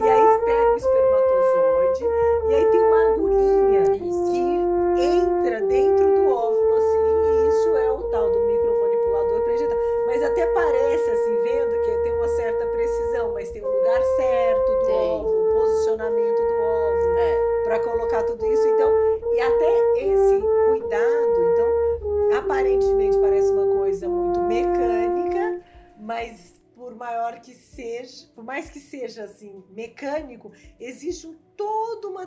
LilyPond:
\new Staff \with { instrumentName = "horn" } { \time 4/4 \tempo 4 = 75 a'8 ais'8 c''4. ais'8 a'4 | g'4 f'2 g'4 | a'2 ais'2~ | ais'1~ |
ais'4 c''2 a'4 | ais'2. a'4 | ais'4 g'8 a'8 ais'4. gis'8 | g'2 f'2 | }